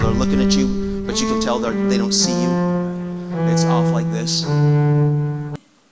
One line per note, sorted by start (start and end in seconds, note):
0.00 1.11 G3
1.11 1.66 A3
1.68 2.22 G3
2.22 3.33 F3
3.33 4.44 E3
4.45 5.56 D3